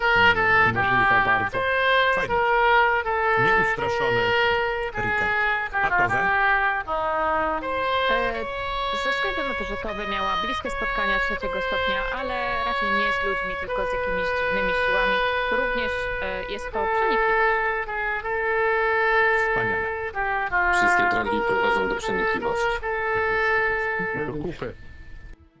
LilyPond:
\new Staff \with { instrumentName = "oboe" } { \time 4/4 \tempo 4 = 79 ais'8 a'8 g'4 c''4 ais'4 | a'4 ais'4. gis'4 g'16 f'16 | g'4 dis'4 c''4 cis''4~ | cis''4 dis''4 cis''4 c''4 |
cis''2 b'2~ | b'2 a'4. gis'8 | a'2~ a'8 g'8 f'4 | ais'4 a'8 ais'8 a'2 | }